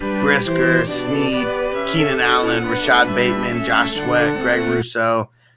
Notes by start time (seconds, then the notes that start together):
0.00 G3 D4 G4 B4
0.44 E3 E4 C5
0.86 B2 D4 D5
1.08 A4
1.32 B3 G4 B4
1.72 C#4 E5
1.96 A4
2.08 G4
2.19 D4 F#4 F#5
2.40 C#4 E4
2.62 B3 D4 B4
2.82 A3
3.07 G3 E5
3.49 A3 C#4 A4
3.94 D3 D4 F#5
4.34 A3 C4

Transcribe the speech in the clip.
Brisker, Sneed, Keenan Allen, Rashod Bateman, Josh Sweat, Greg Rousseau,